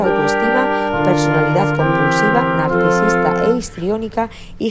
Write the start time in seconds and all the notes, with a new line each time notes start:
0.00 G3 D4 G4 A#4
0.91 D3 F4
1.76 E3 C4 G4
2.68 F3 F4 A4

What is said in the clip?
autoestima, personalidad compulsiva, narcisista e histriónica y